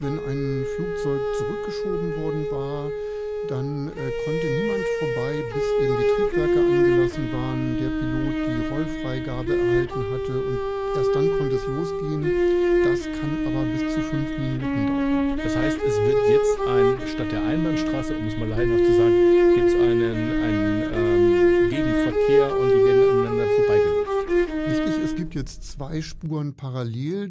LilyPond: \new Staff \with { instrumentName = "viola" } { \time 4/4 \tempo 4 = 76 gis'1~ | gis'4 ais'2 gis'4 | f'4 dis'2. | f'8 g'2. f'8~ |
f'8 dis'2 cis'4 dis'8 | gis'4 g'8 dis'2 f'8~ | f'4. dis'4 f'4 dis'8 | gis'8 g'4 gis'4 g'16 f'16 dis'4 | }